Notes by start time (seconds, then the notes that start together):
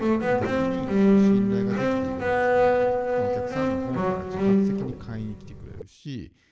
0.00 A3
0.21 B3
0.45 C4
0.88 G3
1.76 C4
2.20 B3
3.50 C4
3.95 F#3
4.37 G3